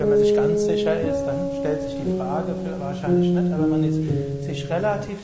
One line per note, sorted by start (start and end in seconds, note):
0.00 1.02 G#3
1.02 2.03 C#4
2.03 3.05 F#3
3.06 3.55 F3
3.55 4.06 D#3
4.09 5.09 C#3